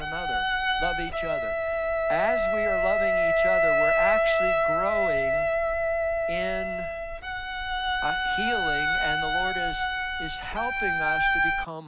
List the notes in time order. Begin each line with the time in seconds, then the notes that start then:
0.00 F#5
1.12 E5
7.21 F#5
10.56 G5